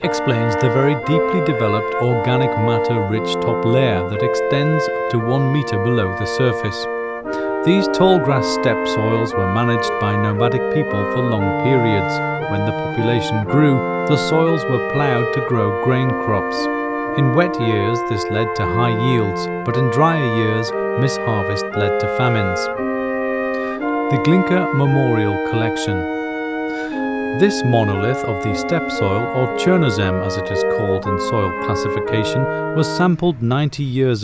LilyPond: <<
  \new Staff \with { instrumentName = "trumpet" } { \time 4/4 \tempo 4 = 58 f''1 | c''4 d''2 ais'4 | c''4 d''4 dis''4 f''4 | g''4 f''4 dis''4 d''4~ |
d''4 c''2 d''4 | dis''4 f''4 dis''4 f''4 | g''4 fis''4 gis''4 f''4~ | f''4 dis''4 c''4 ais'4 | }
  \new Staff \with { instrumentName = "horn" } { \time 4/4 ais'4 c''4 ais'4 a'4 | c''4 ais'2 g'4 | a'4 ais'2.~ | ais'4 a'4 ais'2~ |
ais'4. a'4. ais'4~ | ais'4 c''2 ais'4~ | ais'2 gis'2 | ais'2 gis'2 | }
  \new Staff \with { instrumentName = "trombone" } { \time 4/4 d'4 c'8 f'8 d'4 c'4 | f'2. dis'4~ | dis'4 f'4 ais8 c'8 d'4 | dis'8 d'8 c'4 g'4 f'4~ |
f'1 | g'4 gis'4 g'4 f'4 | dis'2. cis'4~ | cis'4. ais8 c'8 cis'8 dis'4 | }
  \new Staff \with { instrumentName = "tuba" } { \time 4/4 ais4 a4 ais4 f4 | a4 ais2 dis'8 d'8 | c'4 ais8 gis8 g4 d4 | dis4 f4 g8 a8 ais8 c'8 |
d'8 dis'8 f'4 f4 ais4 | g4 gis8 ais8 c'4 d'4 | dis'2 c'4 cis'8 c'8 | ais8 gis8 fis8 g8 gis4 dis4 | }
>>